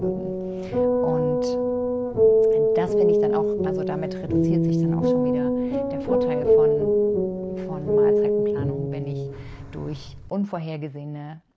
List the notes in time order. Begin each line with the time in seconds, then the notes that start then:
0.00 F#3
0.72 B3
2.15 A3
2.87 G#3
3.57 F#3
4.29 E3
5.00 B3
5.70 C#4
6.07 B3
6.44 A3
6.79 G#3
7.14 F#3
7.86 G#3
8.58 C#3